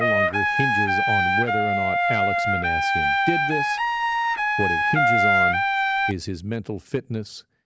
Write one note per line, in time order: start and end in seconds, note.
0.00 0.29 D#5
0.33 0.87 G#5
0.87 1.45 G5
1.46 2.63 F5
2.63 3.50 G5
3.50 3.78 G#5
3.78 4.36 A#5
4.37 4.95 G#5
4.95 5.53 F5
5.53 6.11 G5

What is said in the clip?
longer hinges on whether or not Alex Minassian did this. What it hinges on is his mental fitness